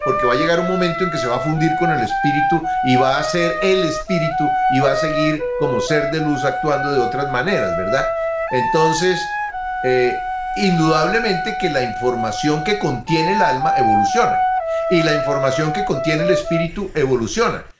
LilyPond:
\new Staff \with { instrumentName = "flute" } { \time 4/4 \tempo 4 = 115 d''4 e''2 fis''4 | g''4 fis''4 dis''4.~ dis''16 e''16~ | e''16 fis''4 dis''4 b'4 e''8 fis''16~ | fis''2~ fis''16 e''4.~ e''16~ |
e''16 a''4 gis''4 fis''4.~ fis''16~ | fis''1~ | fis''4 a''4 g''4 fis''4 | e''2 fis''8 e''8 d''8 e''8 | }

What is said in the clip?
porque va a llegar un momento en que se va a fundir con el espíritu y va a ser el espíritu y va a seguir como ser de luz actuando de otras maneras, ¿verdad? Entonces, eh, indudablemente que la información que contiene el alma evoluciona y la información que contiene el espíritu evoluciona.